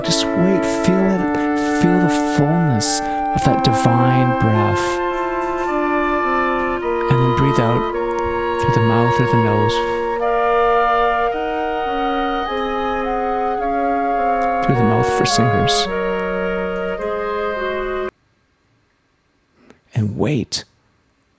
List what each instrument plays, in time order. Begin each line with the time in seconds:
0.00 bassoon C#4, clarinet E4, oboe A4, flute E5
1.15 bassoon D4, clarinet D4, flute F#5
2.83 flute G5
3.40 bassoon C4, clarinet E4, oboe C5
4.50 clarinet F4, bassoon F4, flute A5
5.09 bassoon E4
5.66 bassoon D4, oboe D5
6.22 bassoon C4
6.80 bassoon A#3, oboe D#5, flute B5
7.37 bassoon A3
7.91 bassoon A#3, oboe C#5, flute A#5
10.20 clarinet A#4, oboe D5, flute F5
11.30 bassoon D#4, oboe D#5, flute F#5
11.85 bassoon C#4
12.46 bassoon C4, clarinet G#4, flute G#5
13.03 flute F#5
13.58 bassoon C#4, oboe C#5, flute F5
14.16 bassoon C4
14.71 bassoon A#3, clarinet F#4, flute F#5
15.27 bassoon G#3, clarinet G#4, flute F5
15.83 bassoon F#3, clarinet A#4, flute D#5
16.97 bassoon G#3, clarinet G#4, oboe C5
17.55 clarinet F#4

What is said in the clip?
Just wait. Feel it. Feel the fullness of that divine breath. And then breathe out through the mouth or the nose. Through the mouth for singers. And wait.